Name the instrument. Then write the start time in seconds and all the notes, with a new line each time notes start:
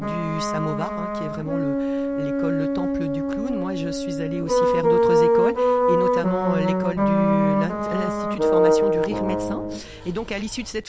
bassoon
0.00 G#3
1.43 C#4
4.46 B3
4.82 A#3
5.54 B3
6.22 F#3
6.96 G3
7.67 G#3
8.37 D#3
9.09 G#2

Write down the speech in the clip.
du Samovar, hein, qui est vraiment le l'école, le temple du clown. Moi, je suis allée aussi faire d'autres écoles, et notamment l'école du l'institut de formation du rire médecin. Et donc, à l'issue de cette